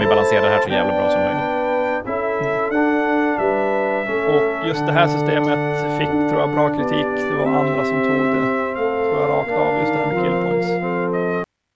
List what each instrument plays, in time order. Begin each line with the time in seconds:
0.00 tuba A3, trombone E4, horn C5, trumpet A5
0.69 tuba B3, trombone D4, horn D5, trumpet G5
1.36 horn B4
2.05 tuba C#4, trombone E4, horn A4, trumpet E5
2.69 tuba D4, trombone D4, trumpet F#5
3.37 tuba G3, horn B4, trumpet E5
4.04 tuba A3, trombone C#4, horn A4
4.71 tuba D3, trombone D4, trumpet F#5
6.10 tuba D4
6.77 tuba B3, horn G4, trumpet D5
7.43 tuba C4, trombone C4, trumpet E5
8.75 tuba A3, horn A4, trumpet F5
9.44 tuba A#3, trombone D4, horn A#4
9.76 tuba D#3
10.10 tuba F3, trombone C4
10.47 trombone A#3
10.79 trombone C4, horn A4
11.12 trumpet D#5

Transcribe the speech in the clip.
vi balansera det här så jävla bra som möjligt? Och just det här systemet fick, tror jag, bra kritik. Det var andra som tog det, tror jag, rakt av, just det här med kill points.